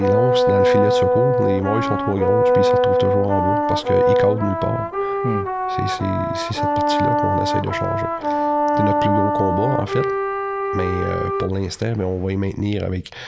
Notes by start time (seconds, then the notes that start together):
0.00 B3
1.61 C#4
2.18 B3
3.27 D4
3.84 B3
4.37 E4
4.92 G4
5.45 F#4
5.99 E4
6.55 D4
7.69 E4
8.21 D4
9.86 G4